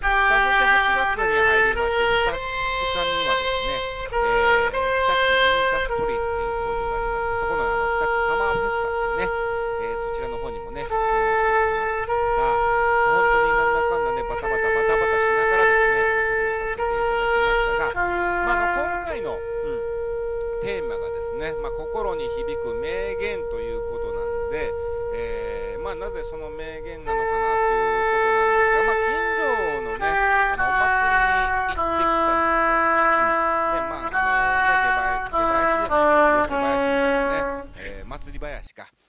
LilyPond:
\new Staff \with { instrumentName = "oboe" } { \time 4/4 \tempo 4 = 51 g'4 a'8 ais'8 c''4. ais'8 | c''4 ais'2.~ | ais'4~ ais'16 a'4 ais'4.~ ais'16~ | ais'16 a'2 ais'4 f'8.~ |
f'16 ais'2.~ ais'8.~ | ais'2. a'4~ | a'4. g'8 fis'4 e'4~ | e'4 fis'4 e'8 d'8 cis'4 | }